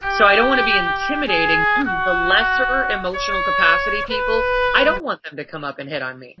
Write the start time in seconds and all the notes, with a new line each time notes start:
0.01 G4
1.27 G#4
1.84 F#4
3.13 C#5
4.09 B4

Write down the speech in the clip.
So I don't want to be intimidating the lesser emotional capacity people. I don't want them to come up and hit on me.